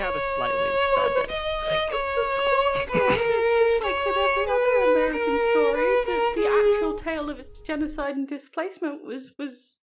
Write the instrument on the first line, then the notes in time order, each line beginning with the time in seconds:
violin
0.00 C#5
1.28 D#5
1.91 C#5
2.88 B4
3.17 A#4
3.82 C#5
4.46 B4
5.12 A#4
5.74 B4
6.05 A#4
6.36 G#4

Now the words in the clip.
have a slightly. well, day. like, the squonk did, it's just like with every other American story, the, the actual tale of its genocide and displacement was, was